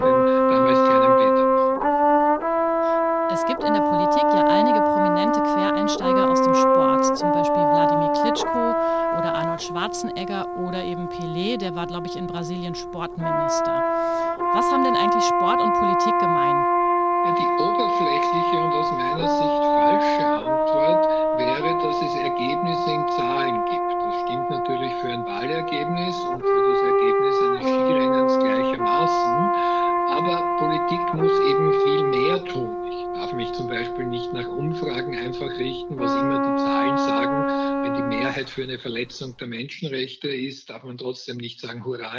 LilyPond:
\new Staff \with { instrumentName = "trombone" } { \time 4/4 \tempo 4 = 50 c'4. d'8 e'4 d'4~ | d'4 c'4 d'4 e'4 | f'2. e'4 | f'1 |
d'4 dis'4 f'2~ | f'2 g'4 c'4 | f'2 g'4 f'4~ | f'2 cis'2 | }